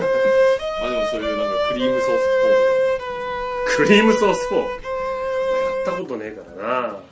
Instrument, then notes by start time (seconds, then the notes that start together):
violin
0.00 C5
0.59 D#5
1.21 D5
1.79 C5
2.99 B4
4.83 C5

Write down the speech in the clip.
まあでもそういうなんかクリームソースフォーみたいなのとかさ。クリームソースフォー、まあ、やったことねえからな。